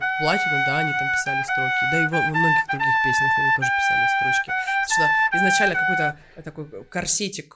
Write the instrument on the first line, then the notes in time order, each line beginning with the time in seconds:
trumpet
0.00 F#5
1.25 G5
1.47 F#5
2.11 G5
2.33 A5
2.68 G5
2.79 A5
3.61 G5
4.47 F#5
4.66 G5
4.89 A5
5.31 G5
5.73 F#5